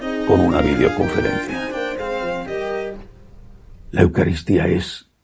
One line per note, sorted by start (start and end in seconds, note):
0.00 0.49 C4
0.00 0.49 D#4
0.00 0.27 G#4
0.00 0.50 D#5
0.27 0.49 G4
0.49 0.98 D4
0.49 0.97 F4
0.49 0.74 A#4
0.49 1.00 F5
0.76 1.01 G#4
0.97 1.22 D#4
0.97 1.23 G4
0.97 1.46 A#4
0.97 1.48 G5
1.22 1.47 D4
1.22 1.48 F4
1.47 1.72 C4
1.47 1.71 D#4
1.47 2.45 C5
1.47 1.72 G#5
1.71 1.97 A#3
1.71 1.96 D4
1.71 1.96 G5
1.97 2.21 G#3
1.97 2.46 C4
1.97 2.47 F5
2.21 2.46 F3
2.46 2.95 G3
2.46 2.95 G4
2.46 2.97 A#4
2.46 2.96 D#5